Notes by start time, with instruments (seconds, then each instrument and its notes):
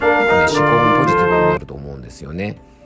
0.00 tuba A#3, trombone D4, horn A#4, trumpet F5
0.28 trombone D#4
0.49 tuba D3, trumpet D5
0.55 trombone F4
0.81 tuba D#3
1.05 tuba F3, horn A4, trumpet C5
1.29 trombone D#4